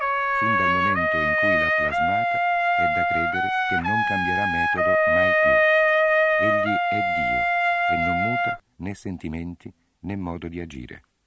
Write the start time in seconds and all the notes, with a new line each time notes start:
0.00 C#5
0.94 D#5
1.90 F5
3.32 F#5
3.83 G#5
4.77 D#5
6.65 F5